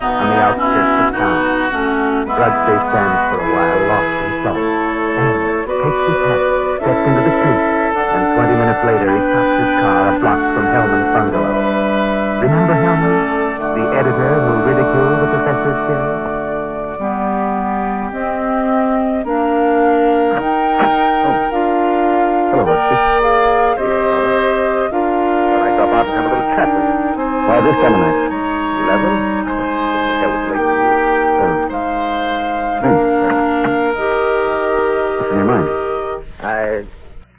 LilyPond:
<<
  \new Staff \with { instrumentName = "flute" } { \time 4/4 \tempo 4 = 53 fis'2 b'2 | cis''4 d''4 e''4 fis''4 | g''4 fis''4 e''4. d''8~ | d''1 |
dis''4 f''4 g''4 f''4 | g''8 f''8 dis''4 f''4 g''4 | gis''4 ais''4 gis''4 g''4 | f''2 dis''2 | }
  \new Staff \with { instrumentName = "oboe" } { \time 4/4 dis'8 e'8 fis'4 e'8 fis'8 gis'4 | a'4 b'4 a'2 | b'4 fis'4 b'4 a'4 | fis'2. g'4~ |
g'4 ais'2. | d''4 c''4 ais'2 | c''4 cis''4 c''4 g'4 | c''4 ais'2. | }
  \new Staff \with { instrumentName = "clarinet" } { \time 4/4 b8 cis'8 dis'8 cis'8 b4 e'4~ | e'4 fis'4 e'4 d'4~ | d'2. cis'4 | a2. b4 |
c'4 d'4 dis'4 f'4 | ais'8 gis'8 g'4 f'4 dis'4~ | dis'1~ | dis'4 d'4 g'2 | }
  \new Staff \with { instrumentName = "bassoon" } { \time 4/4 b,4 b8 a8 gis4 e4 | a4 b4 cis'4 d'4 | b4 a4 g4 a4 | d2. g4 |
c'4 ais4 dis'4 d'4 | ais4 c'4 d'4 dis'8 d'8 | c'8 ais8 gis8 g8 gis4 ais4 | gis4 ais4 dis2 | }
>>